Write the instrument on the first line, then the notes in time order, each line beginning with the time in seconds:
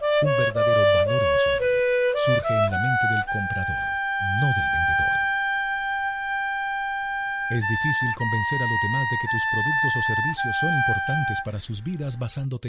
clarinet
0.00 D5
0.24 C#5
0.54 D5
1.06 C#5
1.60 B4
2.14 D5
2.43 E5
2.70 F#5
3.26 G5
7.60 A5
8.18 A#5
9.26 A5
10.36 G5